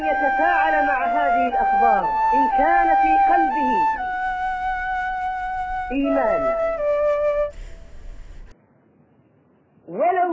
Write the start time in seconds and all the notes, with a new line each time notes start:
0.00 G5
0.99 F5
1.50 G5
2.01 A5
2.51 G5
3.50 A5
3.96 F#5
6.03 E5
6.77 D5